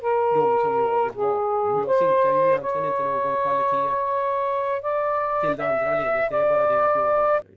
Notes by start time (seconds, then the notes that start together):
0.00 A#4
1.13 G#4
1.86 C5
2.60 C#5
4.81 D5
5.58 E5
6.30 D5